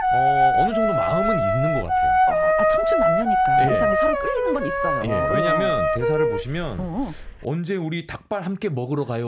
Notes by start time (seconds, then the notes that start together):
0.00 F#5
0.69 E5
1.87 F#5
2.30 D#5
2.76 E5
3.23 F#5
3.67 D#5
4.13 C#5
4.34 B4
4.59 C#5
5.07 D#5
5.99 A#4